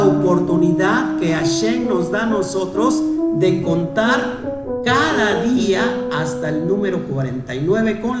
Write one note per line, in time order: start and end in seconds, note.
0.00 0.45 D4
0.47 1.37 D#4
1.38 1.82 E4
1.82 2.27 B3
2.29 2.74 C#4
2.74 3.16 D#4
3.16 3.61 E4
3.62 4.04 C#4
4.04 4.38 B3
4.43 4.65 C#4
4.66 4.85 B3
4.85 5.08 A#3
5.09 5.30 G#3
5.30 5.53 A#3
5.55 5.75 F#3
5.75 7.10 B3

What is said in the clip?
oportunidad que Hashem nos da a nosotros de contar cada día hasta el número 49 con